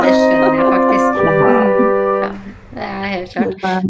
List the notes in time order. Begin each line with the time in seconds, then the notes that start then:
0.00 C4 D#4 C5 D#5
0.57 F4 D5
1.15 G3 G4 B4